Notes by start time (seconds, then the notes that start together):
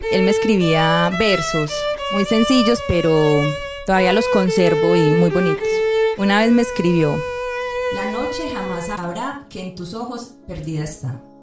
0.02 A4
0.60 D5
1.10 E5
1.68 D5
1.98 C#5
2.25 D5
2.76 C#5
3.94 B4
4.46 A4
5.29 G4
5.60 A4
6.18 B4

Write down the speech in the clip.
Él me escribía versos muy sencillos, pero todavía los conservo y muy bonitos. Una vez me escribió, La noche jamás sabrá que en tus ojos perdida está.